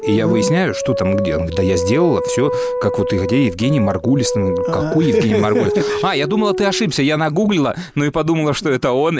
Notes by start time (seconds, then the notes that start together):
0.00 A4
0.20 B4
0.65 C#5
1.49 B4
3.59 C#5
4.03 B4
4.88 A#4
5.29 G#4
6.11 F#4